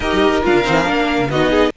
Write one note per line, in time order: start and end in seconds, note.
0.00 0.43 D#4
0.00 0.42 G4
0.00 1.29 A#4
0.00 0.43 D#5
0.42 0.64 D4
0.42 0.64 F4
0.42 1.30 F5
0.64 0.85 C4
0.64 0.83 D#4
0.83 1.28 A#3
0.83 1.27 D4
1.29 1.71 B3
1.29 1.71 D#4
1.29 1.50 F#4
1.29 1.71 D#5
1.50 1.71 G#4